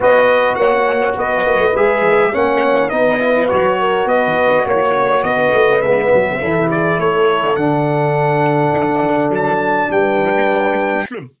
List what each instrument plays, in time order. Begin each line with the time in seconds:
0.00 tuba B3, trombone F#4, horn B4, trumpet D#5
0.55 tuba A#3, horn C#5, trumpet F#5
1.16 tuba B3, horn B4, trumpet D#5
1.45 tuba A#3
1.58 tuba A3
1.74 tuba G#3, trombone G#4, trumpet E5
2.32 tuba A#3, trombone C#4, horn C#5, trumpet F#5
2.89 tuba B3, trombone D#4, horn B4, trumpet D#5
3.19 trombone E4
3.47 tuba F#3, trombone F#4, trumpet C#5
3.79 horn A#4
4.05 tuba B3, horn B4, trumpet D#5
4.65 tuba A#3, horn C#5, trumpet C#5
5.23 tuba B3, horn B4, trumpet D#5
5.53 tuba A3
5.81 tuba G#3, trombone B3, trumpet E5
6.13 tuba F#3
6.40 tuba E3, trombone E4, horn A4
6.70 horn G#4, trumpet D5
6.98 tuba A3, horn A4, trumpet C#5
7.55 tuba D3, trombone D4, trumpet F#5
8.73 tuba D4
9.29 tuba F#3, trumpet A5
9.90 tuba G3, horn B4, trumpet G5